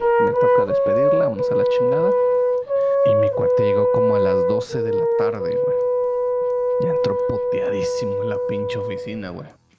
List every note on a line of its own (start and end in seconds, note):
0.00 0.32 A#4
0.32 0.65 B4
0.66 1.33 C#5
1.36 2.66 B4
2.66 3.32 C#5
3.32 4.65 B4
4.69 5.36 A#4
5.36 9.32 B4